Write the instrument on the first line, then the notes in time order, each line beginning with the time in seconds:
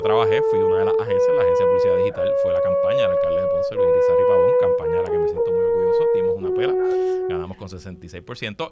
horn
0.00 A4
1.06 B4
2.14 C#5
3.75 B4
4.82 A#4
5.07 G#4
5.36 A#4
6.40 F#4